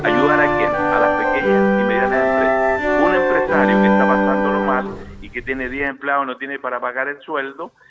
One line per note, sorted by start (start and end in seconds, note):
0.00 0.72 D4
0.00 0.69 F4
0.00 1.23 D5
0.00 0.72 A5
0.72 1.41 B3
0.72 1.41 D4
0.72 2.09 G5
1.23 1.40 C5
1.41 2.08 G3
1.41 2.78 G4
1.41 2.10 B4
2.08 2.77 C4
2.08 2.79 E5
2.08 3.47 A5
2.77 3.46 D4
2.77 3.48 F#4
2.77 3.12 D5
3.12 3.46 C5
3.46 4.87 G3
3.46 4.86 D4
3.46 4.84 B4
3.46 4.85 G5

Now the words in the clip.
¿Ayudar a quién? A las pequeñas y medianas empresas. Un empresario que está pasándolo mal y que tiene 10 empleados no tiene para pagar el sueldo,